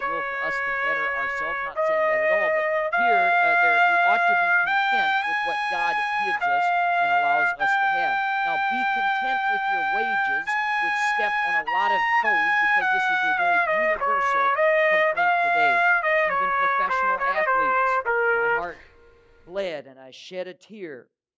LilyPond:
\new Staff \with { instrumentName = "trumpet" } { \time 4/4 \tempo 4 = 103 cis''2. dis''4~ | dis''4 f''2. | g''4 gis''2 f''4~ | f''4 g''2.~ |
g''2 gis''2 | ais''4 gis''4 fis''4 f''8 dis''8 | cis''4 dis''4 f''4. dis''8 | cis''4 c''8 cis''16 dis''16 c''4 ais'4 | }